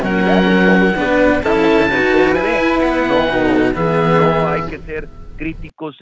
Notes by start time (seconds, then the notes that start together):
0.00 F#3 C#4 A#4 F#5
0.95 B3 D4 B4
1.42 C#4 E4 A4 A5
1.89 D#4 F#4 B4
2.34 E4 G#5
2.80 B3 F#5
3.28 B2 D#4
3.48 A4
3.74 E3 B3 G#4 E5